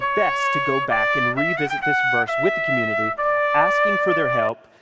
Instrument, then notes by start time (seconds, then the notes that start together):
trumpet
0.00 C#5
0.89 D5
1.36 E5
1.57 F#5
1.69 G5
1.81 F#5
2.27 E5
3.17 D5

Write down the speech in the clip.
best to go back and revisit this verse with the community, asking for their help